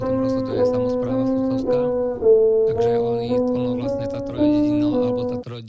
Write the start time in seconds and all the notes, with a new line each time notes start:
0.00 C4
0.56 B3
1.08 C4
1.65 B3
2.21 A3
2.73 A#3
3.28 B3
3.81 C#4
4.37 D4
4.91 B3